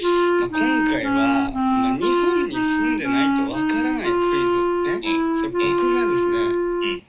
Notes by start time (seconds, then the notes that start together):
0.00 F4
0.49 D#4
1.00 C#4
1.51 C4
1.98 F4
2.50 D#4
3.00 C#4
3.50 D#4
4.01 F4
5.01 E4
5.51 F4